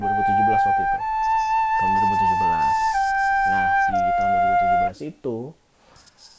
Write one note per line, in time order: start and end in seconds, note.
0.00 0.97 G5
0.97 2.93 A5
2.93 3.91 G5
3.91 4.90 F5